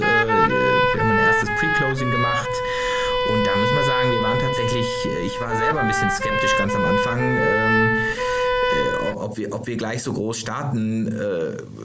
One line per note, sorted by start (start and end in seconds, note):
0.00 0.25 G#4
0.27 0.48 A4
0.48 0.97 B4
0.97 1.45 A4
1.45 1.94 G#4
1.96 2.43 C#5
2.43 5.48 B4
5.49 5.73 A4
5.75 6.20 G4
6.20 6.67 C5
6.67 7.16 B4
7.18 8.16 A4
8.17 9.14 B4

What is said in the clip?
Wir haben ein erstes Pre-Closing gemacht. Und da müssen wir sagen, wir waren tatsächlich, ich war selber ein bisschen skeptisch ganz am Anfang ähm, äh, ob, wir, ob wir gleich so groß starten äh,